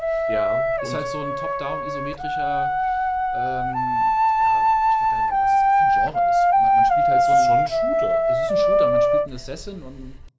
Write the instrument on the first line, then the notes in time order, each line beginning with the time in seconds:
flute
0.00 E5
0.78 C#5
2.16 F#5
3.73 A5
5.30 G5
6.13 F5
6.52 G5
6.89 F5
7.69 E5
8.48 D5